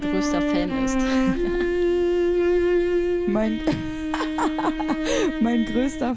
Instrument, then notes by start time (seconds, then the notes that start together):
viola
0.00 D4
0.68 C4
1.35 F4
3.41 D#4